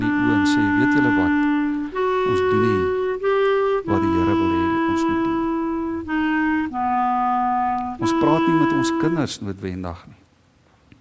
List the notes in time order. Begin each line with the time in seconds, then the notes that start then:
0.00 D4
1.91 F#4
3.19 G4
3.84 E4
6.04 D#4
6.69 B3
7.98 E4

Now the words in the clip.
die oë en sê, "Weet julle wat? Ons doen nie wat die Here wil hê ons moet doen nie." Ons praat nie met ons kinders noodwendig nie.